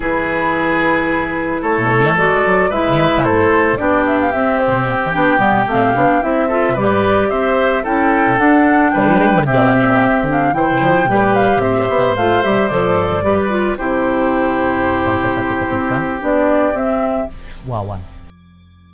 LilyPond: <<
  \new Staff \with { instrumentName = "flute" } { \time 4/4 \tempo 4 = 111 b'2. cis''4 | d''4 e''4 c''4 d''8 e''16 f''16 | e''8 c''8 g''4. f''4 e''8~ | e''8 d''4 e''4 g''4 fis''8~ |
fis''8 g''4 e''4. f''8 g''8~ | g''4 f''8 e''4 f''8 e''8 d''8~ | d''4. c''2~ c''8~ | c''2 d''4 e''4 | }
  \new Staff \with { instrumentName = "oboe" } { \time 4/4 gis'2. a'4~ | a'4 b'4 a'4 g'4~ | g'1 | a'8 b'4 c''4 a'4.~ |
a'8 b'4 g'2 c''8~ | c''8 b'4 c''2~ c''8~ | c''8 b'4 g'2~ g'8~ | g'1 | }
  \new Staff \with { instrumentName = "clarinet" } { \time 4/4 e'1 | fis'4 e'2 d'4 | c'4. d'8 b8 c'8 d'8 e'8 | f'8 g'2 e'4 d'8~ |
d'4. c'4. d'8 e'8~ | e'8 g'2 f'8 g'8 a'8~ | a'8 g'8 f'8 e'2~ e'8~ | e'2 d'4 c'4 | }
  \new Staff \with { instrumentName = "bassoon" } { \time 4/4 e2. a4 | gis8 fis8 gis4 a4 b4 | c'4. b8 g8 a8 b8 c'8~ | c'8 g4 c'4 cis'4 d'8~ |
d'8 g4 c'2 e8 | f8 g4 c'8 b8 a8 g8 f8~ | f8 g4 c2~ c8~ | c4 c'4 b4 c'4 | }
>>